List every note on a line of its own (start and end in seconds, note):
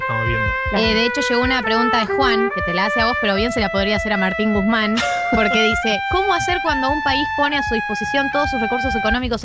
0.00 0.82 C5
0.82 1.63 B4
1.63 2.05 A4
2.08 2.50 G4
2.50 3.33 D5
3.33 4.99 E5
4.99 5.82 F5
5.82 6.66 G5
6.66 7.49 A5
7.50 8.32 G#5
8.32 9.16 G5